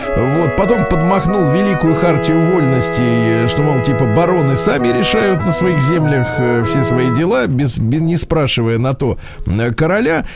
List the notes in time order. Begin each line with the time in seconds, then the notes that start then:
0.00 C#4 G#4 C#5 E5
0.33 B3
0.64 A#3 F#4
1.26 B3 B4 D#5
1.84 E3 G#4 E5
4.78 B3 F#4 D#5
5.39 E4 E5
5.97 B2 D#4
6.03 F#5
6.32 A4
6.60 E3 E4 G#4 E5